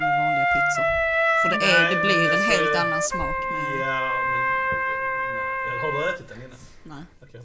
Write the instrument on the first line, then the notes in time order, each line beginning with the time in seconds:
trumpet
0.00 F5
0.74 E5
1.52 D5
3.10 C5